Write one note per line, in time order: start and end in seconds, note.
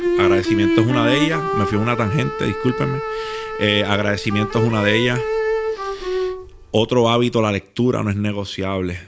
0.00 0.43 F4
0.45 0.87 E4
0.88 1.30 D4
1.31 1.72 G4
1.72 4.27 A4
4.29 4.50 G4
4.50 4.70 A4
4.70 5.12 B4
5.12 5.76 A4
5.77 5.98 G4
6.01 6.43 F#4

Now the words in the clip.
Agradecimiento es una de ellas. Me fui a una tangente, discúlpenme. Eh, agradecimiento es una de ellas. Otro hábito, la lectura, no es negociable.